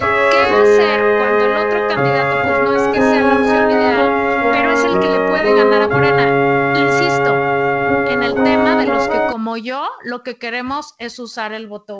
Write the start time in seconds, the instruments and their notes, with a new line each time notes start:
0.00 tuba C#4, trombone G#4, horn C#5, trumpet E5
0.49 tuba G#3, horn C5, trumpet D#5
1.95 tuba C#3, horn C#5, trumpet F5
2.43 tuba C#4, trombone C#4, horn G#4
2.73 trumpet F#5
2.93 tuba C4, trombone D#4, trumpet G#5
3.20 trombone C#4
3.45 trombone D#4
3.71 trumpet F#5
3.91 tuba C#4, trombone C#4, trumpet F5
4.41 tuba A#3, horn A#4
4.91 tuba F#3, trumpet D#5
5.40 tuba G#3, trombone C4, horn G#4
5.89 tuba C#3, trombone C#4, trumpet F5
7.87 tuba C#4
8.35 tuba C4, trombone D#4, trumpet F#5
8.84 tuba C#4, trombone C#4, trumpet F5
9.08 trombone D#4, trumpet F#5